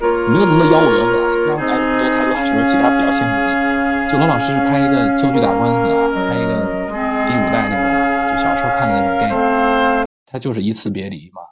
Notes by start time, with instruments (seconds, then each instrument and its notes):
0.00 bassoon A#3, clarinet F4, oboe A#4, flute C#5
1.55 bassoon C4, clarinet D#4, oboe G#4, flute D#5
2.34 bassoon C#4, clarinet C#4, flute F5
3.18 bassoon C#3
4.54 bassoon C#4
5.32 bassoon A#3, oboe A#4
6.11 bassoon F#3, flute D#5
6.87 bassoon G#3, clarinet C4, oboe G#4
7.69 bassoon C#3, clarinet C#4, flute F5
8.48 bassoon C#4
8.88 oboe A#4
9.28 bassoon A3, clarinet C4, oboe C5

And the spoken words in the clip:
没有那么多幺蛾子啊，也不要来那么多太多什么其他表现主义，就老老实实拍一个秋菊打官司啊，拍一个第五代那种就小时候看的那种电影，它就是一次别离嘛。